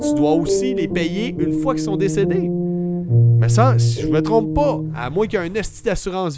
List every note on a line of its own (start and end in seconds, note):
0.00 0.44 D4
0.45 0.89 G3
0.90 1.34 F3
1.36 2.21 D#3
2.21 3.08 F3
3.08 3.96 A#2
3.98 4.86 D#3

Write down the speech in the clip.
tu dois aussi les payer une fois qu'ils sont décédés. Mais ça, si je me trompe pas, à moins qu'il y ait un esti d'assurance